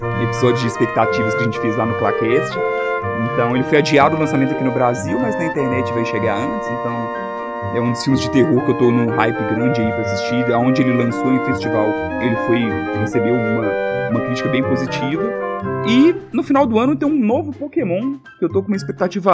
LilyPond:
<<
  \new Staff \with { instrumentName = "trumpet" } { \time 4/4 \tempo 4 = 119 d''4. dis''8 f''4 d''4~ | d''8 dis''8 f''4 d''4 g''4~ | g''2 a''4 ais''4~ | ais''1~ |
ais''4 gis''4 g''4 f''4~ | f''4 dis''4 f''4 g''4 | gis''4 g''4 f''4 g''4 | dis''4 d''8 dis''16 f''16 d''4 c''4 | }
  \new Staff \with { instrumentName = "horn" } { \time 4/4 ais'2 c''4 ais'4~ | ais'4 c''4 ais'2~ | ais'2 c''4 d''4~ | d''1 |
dis''4 ais'4. c''8 d''4~ | d''4 c''4 ais'2 | c''4 ais'8 c''8 d''2~ | d''8 c''4 b'16 a'16 b'4 g'4 | }
  \new Staff \with { instrumentName = "trombone" } { \time 4/4 f'1 | g'4 f'2 dis'4~ | dis'2. f'4~ | f'1 |
g'4 f'4 g'8 a'8 ais'4~ | ais'4 g'4 f'4 dis'4~ | dis'8 f'8 g'8 gis'8 ais'4 b'4 | g'4 gis'8 d'8 g'8 f'8 e'4 | }
  \new Staff \with { instrumentName = "tuba" } { \time 4/4 ais,4 ais4 a4 ais4 | a8 g8 a4 ais4 dis4 | dis'4 cis'4 c'4 ais4~ | ais1 |
dis'4 d'4 dis'4 ais4~ | ais4 c'4 d'4 dis'4 | c'8 d'16 c'16 dis'4 ais8 gis8 g4 | c'4 f4 g4 c4 | }
>>